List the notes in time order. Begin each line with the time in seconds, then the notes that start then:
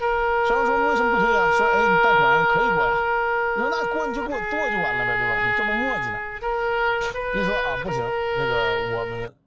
0.00 A#4
4.31 G#4
6.41 A#4
7.14 B4
7.87 A#4